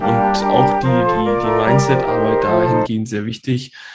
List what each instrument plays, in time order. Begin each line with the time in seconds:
0.00 bassoon G3, saxophone A#3, flute D4 G4
0.39 saxophone D4, flute G4 A#4
0.81 bassoon F3, saxophone F4, flute A#4 C5
1.05 flute A4
1.24 bassoon A#3, flute A#4 D5
1.42 bassoon A3
1.64 bassoon G3, saxophone G4
1.87 bassoon F3
2.05 bassoon D#3, flute C5
2.45 bassoon F3, saxophone F4, flute A4
2.67 saxophone D#4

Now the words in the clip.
Und auch die, die, die Mindset-Arbeit dahingehend sehr wichtig.